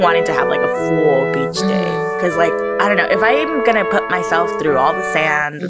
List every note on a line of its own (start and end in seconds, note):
0.00 0.39 G#3
0.00 1.56 B3
0.00 0.35 B4
0.00 0.38 E5
0.35 0.76 F#3
0.35 0.74 A4
0.35 0.73 D5
0.73 1.52 E3
0.73 1.53 G#4
0.73 1.51 E5
1.52 2.30 F#3
1.52 2.30 F#4
1.52 2.31 A4
1.52 3.09 D5
2.30 3.10 G#3
2.30 4.63 E4
2.30 3.10 B4
3.09 4.26 A3
3.09 5.44 A4
3.09 4.65 C#5
4.26 4.65 G#3
4.64 5.44 F#3
4.64 5.42 F#4
4.64 5.43 D5